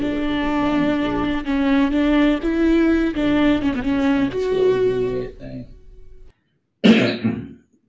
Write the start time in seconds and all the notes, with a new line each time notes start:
0.00 D4
1.44 C#4
1.91 D4
2.42 E4
3.14 D4
3.62 C#4
3.75 B3
3.82 C#4
4.31 F#4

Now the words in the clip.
the, with the Big Bang Theory, where, you know, there's some explosion and everything